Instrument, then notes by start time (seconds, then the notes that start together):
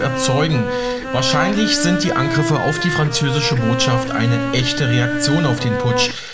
cello
0.00 C4
0.49 B3
1.03 C4
1.54 D4
2.03 E4
2.54 F4
3.06 A#3
3.57 C4
4.06 C#4
4.60 D4
5.58 B3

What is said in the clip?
erzeugen. Wahrscheinlich sind die Angriffe auf die französische Botschaft eine echte Reaktion auf den Putsch.